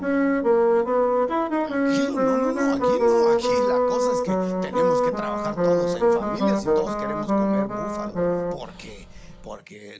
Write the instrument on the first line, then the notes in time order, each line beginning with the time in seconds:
bassoon
0.00 C#4
0.43 A#3
0.84 B3
1.29 E4
1.50 D#4
1.69 C#4
2.15 C4
2.54 C#4
2.79 B3
2.98 A#3
3.40 B3
4.26 F#3
4.72 B3
5.11 G#3
5.56 F3
5.99 A#3
6.19 G#3
6.38 G3
6.65 D#3
6.84 G#3
7.26 G3
7.67 G#3
8.14 F3